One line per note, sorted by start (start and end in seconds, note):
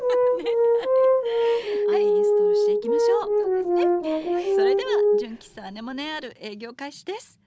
0.00 0.40 B4
0.43 0.82 A#4
0.82 1.22 C5
1.22 1.63 A#4
1.63 2.83 G#4
2.83 3.23 A#4
3.23 3.43 G#4
3.43 3.63 F#4
3.63 4.02 F4
4.02 4.22 D#4
4.24 4.43 F4
4.43 4.83 G4
4.85 5.25 G#4